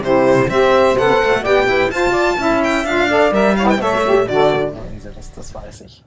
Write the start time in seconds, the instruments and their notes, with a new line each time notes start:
0.00 cello C3, saxophone E4 G4, violin C5
0.48 cello C4, saxophone G4 C5, violin E5
0.96 cello B3, saxophone A4, violin F#5
1.23 cello A3
1.41 cello B3, saxophone G4 D5, violin G5
1.67 cello E4, saxophone B4
1.90 saxophone F4 C5, cello F4, violin A5
2.10 saxophone D5
2.37 cello C#4, saxophone E4 E5
2.63 violin G5
2.84 cello D4, saxophone F4, violin F5
3.08 saxophone A4 D5
3.31 cello G3, saxophone A#4, violin E5
3.56 saxophone E4 C#5, violin F5
3.66 saxophone B4, violin G5
3.78 cello A3, saxophone A4 C#5, violin E5
4.04 saxophone G4
4.26 cello D3, saxophone F#4 A4, violin D5